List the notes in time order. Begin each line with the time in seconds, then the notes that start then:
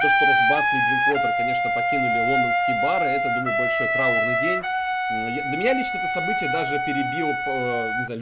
0.00 G5
0.55 G#5
1.14 F5
3.45 E5
4.62 F#5